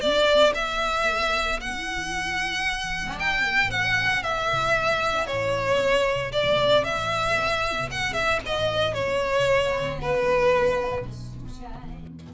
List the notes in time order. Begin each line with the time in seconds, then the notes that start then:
0.00 D5
0.54 E5
1.60 F#5
3.19 G5
3.70 F#5
4.22 E5
5.26 C#5
6.32 D5
6.84 E5
7.90 F#5
8.13 E5
8.45 D#5
8.94 C#5
10.01 B4